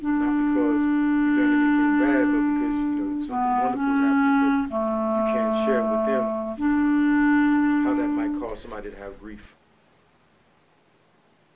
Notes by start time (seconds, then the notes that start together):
0.00 D4
3.28 B3
3.74 C#4
4.69 A3
6.57 D4